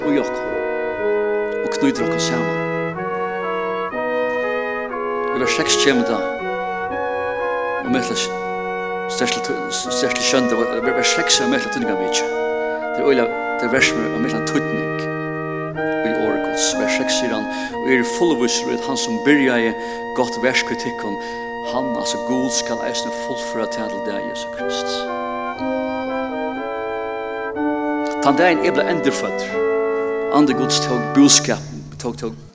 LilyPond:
<<
  \new Staff \with { instrumentName = "trumpet" } { \time 4/4 \tempo 4 = 61 b'2 e''4 cis''4 | dis''4 cis''4 fis''4 gis''4 | fis''2 dis''4 f''8 gis''8 | fis''4 f''4 dis''2 |
g''4 gis''4 ais''2~ | ais''1~ | ais''4 g''2. | fis''4 e''2 d''4 | }
  \new Staff \with { instrumentName = "horn" } { \time 4/4 fis'4 gis'8 ais'8 b'4 ais'4 | b'4 gis'8 f'8 cis''8 b'16 ais'16 b'4 | ais'2 b'2 | ais'1 |
dis''2 cis''2~ | cis''2 d''2~ | d''2 c''8. ais'16 a'4~ | a'4 b'4 a'2 | }
  \new Staff \with { instrumentName = "trombone" } { \time 4/4 dis'2 gis'4 fis'8 e'8 | dis'8 gis'8 f'8 gis'8 cis'8 fis'4 f'8 | fis'2. gis'4 | d'8 dis'4 d'8 g'2 |
ais'4 dis'4 f'2~ | f'1~ | f'4 g'8 f'8 dis'8 e'16 dis'16 e'4 | d'4. cis'16 b16 cis'4 fis'4 | }
  \new Staff \with { instrumentName = "tuba" } { \time 4/4 b8 ais8 gis4 e4 fis4 | b4. ais16 gis16 ais8 fis8 cis'4 | fis2 b4 ais8 gis8 | ais2 dis2 |
dis'8 d'8 c'4 ais2~ | ais1~ | ais4 b4 c'4 cis'4 | d'4 g4 a4 d4 | }
>>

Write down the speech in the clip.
og jokken og knyter dere sammen. I vers 6 kommer det og med møtler største skjønte vers 6 er med møtler tunninga mykje. Det er øyla det vers med møtler tunning i åregods. Vers 6 sier han og er fullvisru ut han som byrja i godt verskritikon han, altså god, skal eisne fullføra til deg, Jesu Kristus. Tann dagen er ble endefødder andre gods tog budskap, tog, tog,